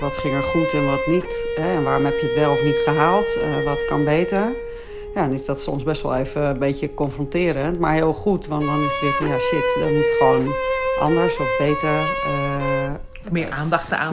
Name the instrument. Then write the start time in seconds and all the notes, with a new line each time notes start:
viola
0.00 C5
1.25 A#4
4.84 G#4
8.61 C#5
9.26 B4
9.83 A#4
10.46 C5
11.07 A#4
11.36 C5
11.67 C#5
12.60 C5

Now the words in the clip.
Wat ging er goed en wat niet? Hè? En waarom heb je het wel of niet gehaald? Eh, wat kan beter? Ja, dan is dat soms best wel even een beetje confronterend. Maar heel goed, want dan is het weer van ja, shit, dat moet gewoon anders of beter. eh, Of meer aandacht aan.